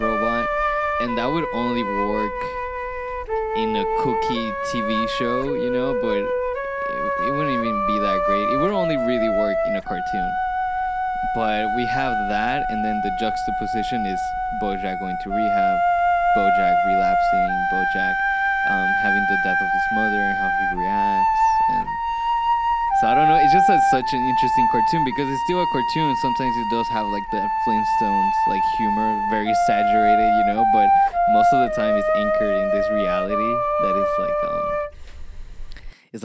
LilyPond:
\new Staff \with { instrumentName = "flute" } { \time 4/4 \tempo 4 = 55 d''4 b'2 a'4 | cis''4 b'4 cis''4 d''4 | e''4 fis''2.~ | fis''2 f''2 |
g''2. a''4 | ais''4 g''4 a''4 ais''4~ | ais''4 a''2 f''4 | g''8 f''8 dis''4. d''4. | }